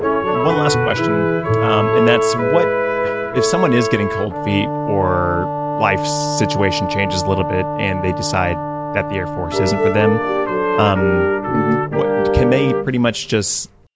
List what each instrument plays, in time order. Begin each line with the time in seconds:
0.00 tuba A3, trombone C#4, horn E4, trumpet C#5
0.22 tuba F#3, trombone D4, horn A4
0.34 trombone E4
0.46 tuba D3, trombone F#4, trumpet B4
0.72 tuba B2
0.95 tuba E3, trombone E4, horn G#4
1.43 tuba A2, horn A4, trumpet C#5
1.91 tuba A3
2.36 tuba G#3, trumpet B4, horn B4
3.33 tuba A3, horn A4, trumpet C#5
4.28 tuba D3, trombone D4, trumpet F#5
9.50 tuba G3, horn A#4, trumpet E5
9.75 tuba A3, horn A4
9.99 tuba A#3, trumpet D5
10.25 horn G4
10.46 tuba F#3, horn A4, trumpet C5
10.94 tuba G3, horn G4, trumpet A#4
11.43 tuba D3, horn F#4, trumpet A4
11.89 tuba G3, trombone A#3, horn D4, trumpet G4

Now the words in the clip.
one last question, um, and that's what if someone is getting cold feet or life situation changes a little bit and they decide that the Air Force isn't for them. Um, mm-hmm. what, can they pretty much just